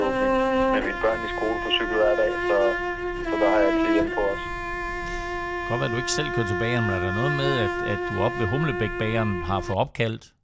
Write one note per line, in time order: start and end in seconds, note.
0.00 0.81 C4
0.84 3.25 F4
3.25 4.06 E4
4.07 9.74 F4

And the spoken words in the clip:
jo min, med mine børn i skole på cykel hver dag, så, så der har jeg altid hjem på os. Det kan godt være, at du ikke selv kører til bageren, men er der noget med, at, at du op ved Humlebæk-bageren har fået opkaldt